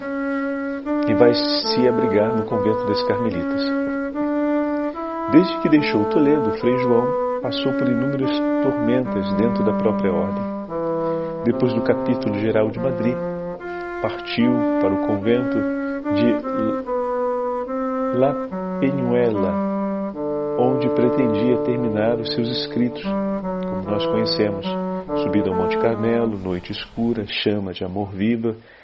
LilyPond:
\new Staff \with { instrumentName = "bassoon" } { \time 4/4 \tempo 4 = 73 cis'4 d'4 a4 b4 | cis'4 d'4 e'4 a4 | b4 cis'4 d'4 g4~ | g4 e4 c4. f8~ |
f8 f'4 d'4 cis'4 d'8 | c'8 b4 c'4 fis4 g8~ | g8 d2.~ d8 | g8 fis8 e4 fis8 d8 a8 gis8 | }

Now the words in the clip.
e vai se abrigar no convento das Carmelitas. Desde que deixou Toledo, Frei João passou por inúmeras tormentas dentro da própria ordem. Depois do capítulo geral de Madrid, partiu para o convento de La Peñuela, onde pretendia terminar os seus escritos, como nós conhecemos, Subida ao Monte Carmelo, noite escura, chama de amor viva